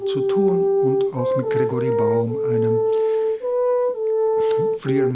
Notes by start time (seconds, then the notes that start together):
0.00 G4
1.14 C5
1.42 A4
1.70 A#4
2.27 A4
3.40 B4
3.94 A4
4.84 G4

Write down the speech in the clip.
zu tun und auch mit Gregory Baum, einem früheren